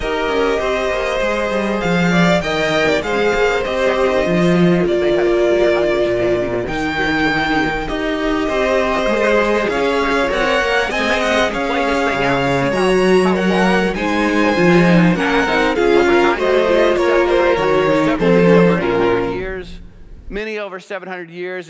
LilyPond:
<<
  \new Staff \with { instrumentName = "violin" } { \time 4/4 \tempo 4 = 99 dis''2. f''4 | g''4 f''4 dis''2 | d''2. g''4~ | g''4 dis''2. |
f''4 fis''4 gis''8 fis''8 f''4~ | f''4 ais''4 fis''4 gis''4~ | gis''4 fis''4 f''4 dis''4 | cis''8 c''8 cis''4 c''4 ais'4 | }
  \new Staff \with { instrumentName = "violin" } { \time 4/4 ais'4 c''2~ c''8 d''8 | dis''8. d''16 c''2. | ais'1~ | ais'2 c''2 |
cis''2 dis''4 cis''4~ | cis''2. c''4~ | c''4 ais'4 gis'8 ais'8 c''4 | ais'2 a'4 f'4 | }
  \new Staff \with { instrumentName = "viola" } { \time 4/4 g'2 gis'2 | ais'4 gis'4 g'4 f'4~ | f'2. dis'4~ | dis'4 g'2 gis'4~ |
gis'4 ais'4 gis'2~ | gis'4 fis'4 ais'4 dis'4 | f'8 dis'8 cis'8 dis'8 f'4 fis'8 f'8~ | f'4 fis'8 dis'8 c'8 cis'16 dis'16 cis'4 | }
  \new Staff \with { instrumentName = "cello" } { \time 4/4 dis'8 cis'8 c'8 ais8 gis8 g8 f4 | dis4 gis8 ais8 c'4 f4 | ais2 ais,4 dis4~ | dis4 dis'4 c'4 gis4 |
cis'4 c'8 ais8 c'4 cis'4 | cis4 fis2 gis4 | f4 ais8 c'8 cis'4 a4 | ais4 dis4 f4 ais,4 | }
>>